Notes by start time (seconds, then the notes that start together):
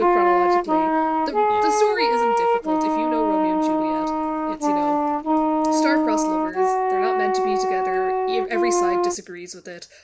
0.00 F4
0.65 D#4
1.31 G#4
1.95 A#4
2.61 D#4
4.57 D4
5.21 D#4
6.51 F#4
8.48 F4